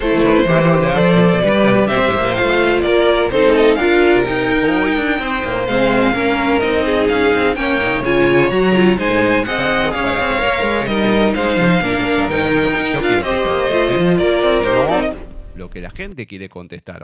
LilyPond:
<<
  \new Staff \with { instrumentName = "violin" } { \time 4/4 \tempo 4 = 127 c''2 d''2 | e''4 f''4 d''4 c''8 dis''8 | f''4 g''2. | f''2 dis''4 f''4 |
g''4 gis''4 ais''4 gis''4 | fis''4 f''2 dis''4 | f''2 g''4. f''8 | dis''2 d''4 c''8 d''16 dis''16 | }
  \new Staff \with { instrumentName = "violin" } { \time 4/4 a'8 b'8 c''2 b'4 | c''2 ais'4 a'4 | ais'2. c''4~ | c''4 ais'4. gis'4. |
cis''2. c''4 | dis''4 cis''2 ais'4 | c''4 ais'2. | c''2 ais'2 | }
  \new Staff \with { instrumentName = "viola" } { \time 4/4 e'4 g'4 a'4 g'4~ | g'4 f'2 dis'4 | f'4 dis'2. | c'4 cis'4 dis'2 |
cis'8 dis'8 f'4 fis'8 f'8 dis'4 | gis'2 ais'4 dis'4~ | dis'4 d'4 dis'4. f'8 | g'4 f'2 g'8 dis'8 | }
  \new Staff \with { instrumentName = "cello" } { \time 4/4 a4 e4 f4 g4 | c'8 ais8 a4 ais4 c'4 | d'4 dis'4. d'8 c'8 ais8 | gis4 ais4 c'4 cis'8 c'8 |
ais4 cis4 fis4 gis4 | c'4 cis'8 c'8 ais8 gis8 g4 | gis8 f8 ais4 dis4 dis'8 d'8 | c'8 ais8 a8 f8 ais8 c'8 dis'8 c'8 | }
>>